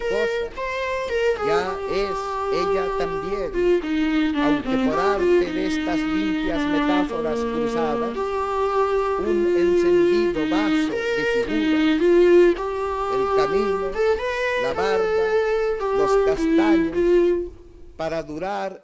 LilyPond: \new Staff \with { instrumentName = "viola" } { \time 4/4 \tempo 4 = 110 ais'4 c''4 ais'8 gis'8 g'4~ | g'2~ g'8 f'8 dis'4 | d'8 c'8 g'8 f'8 dis'2 | d'4 ais2 g'4~ |
g'4 f'2 dis'4 | ais'4 dis'4 f'4 g'4~ | g'4. a'8 b'4 a'4~ | a'4 g'4 e'4 f'4 | }